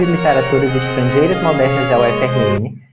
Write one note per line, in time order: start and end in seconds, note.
0.00 0.65 A#3
0.00 0.66 A#4
0.00 0.65 C#5
0.00 1.31 F#5
0.66 1.31 C4
0.66 2.43 G#4
0.66 1.61 D#5
1.31 1.95 C#4
1.31 1.94 F5
1.61 2.26 C#5
1.94 2.58 G#3
1.94 2.58 D#5
2.26 2.58 C5
2.43 2.58 F#4